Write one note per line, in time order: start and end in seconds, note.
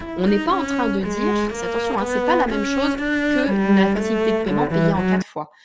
0.00 0.23 E4
0.26 0.50 D#4
0.50 0.99 C#4
1.04 1.50 G#3
1.50 1.98 A#3
1.98 2.48 B3
2.50 2.98 C#4
2.98 3.47 D4
3.47 3.96 G3
3.97 4.47 A3
4.49 4.70 D3
4.70 4.95 E3
4.97 5.22 F#3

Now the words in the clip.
On n'est pas en train de dire, attention, hein, c'est pas la même chose que la facilité de paiement payée en quatre fois.